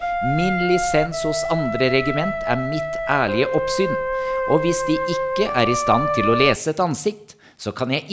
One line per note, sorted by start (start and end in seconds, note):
0.00 1.09 F5
1.11 3.27 E5
3.27 5.44 C5
5.44 6.54 D5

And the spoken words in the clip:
Min lisens hos andre regiment er mitt ærlige oppsyn. Og hvis de ikke er i stand til å lese et ansikt, så kan jeg